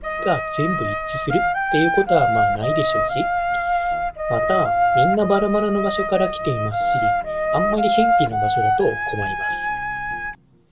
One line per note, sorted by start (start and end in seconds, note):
0.02 1.29 D#5
1.29 1.54 F5
1.54 2.05 G5
2.05 2.57 F5
2.60 3.08 D#5
3.08 4.12 F5
4.16 4.64 D#5
4.64 5.16 F5
5.18 6.71 D#5
6.71 7.22 F5
7.23 7.75 D#5
7.76 8.28 F5
8.30 8.79 F#5
8.79 10.34 G#5